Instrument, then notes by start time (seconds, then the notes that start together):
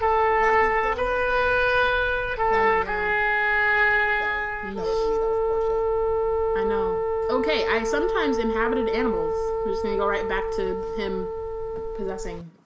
oboe
0.00 A4
0.97 B4
2.37 A4
2.86 G#4
4.74 A4